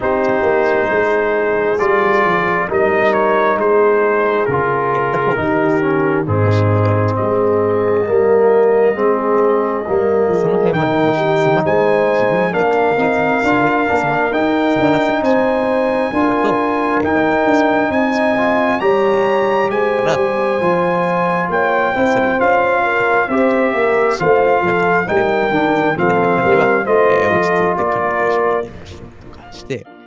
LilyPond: <<
  \new Staff \with { instrumentName = "trumpet" } { \time 4/4 \tempo 4 = 67 c''2 d''4 dis''8 cis''8 | c''4 ais'2 gis'4 | dis''1 | g''4 gis''4 f''2 |
g''4 gis''2 g''4 | gis''4 ais''4 gis''2 | g''4 f''4 e''4 f''4 | g''4 f''4 dis''4 d''4 | }
  \new Staff \with { instrumentName = "horn" } { \time 4/4 g'4 gis'2 ais'4 | gis'2 g'4 dis'4 | gis'4 ais'4 gis'4 ais'8 gis'8 | ais'8 g'8 c''4 ais'2~ |
ais'4 c''4 ais'2 | dis''4 cis''4 c''2 | cis''8 c''4 ais'8 c''8 ais'8 c''8 a'8 | ais'4 a'8 ais'8 c''8 a'8 ais'4 | }
  \new Staff \with { instrumentName = "trombone" } { \time 4/4 dis'2 f'4 dis'4~ | dis'4 f'4 dis'8 cis'8 c'4~ | c'4 ais4 c'4 ais4 | dis'2 d'8 dis'8 f'8 d'8 |
dis'2 f'4 dis'4~ | dis'8 f'8 g'2 f'4~ | f'8 e'8 f'4 g'4 f'4 | dis'8 d'8 c'4 f'2 | }
  \new Staff \with { instrumentName = "tuba" } { \time 4/4 c'8 ais8 gis4 g8 f8 g4 | gis4 cis4 dis4 gis,4 | gis4 g4 gis4 g8 f8 | dis4 gis4 ais8 c'8 d'8 ais8 |
dis'8 d'8 c'4 d'4 dis'8 d'8 | c'4 g4 gis8 g8 f4 | ais8 c'8 cis'4 c'8 ais8 a8 f8 | g8 dis8 f8 g8 a8 f8 ais4 | }
>>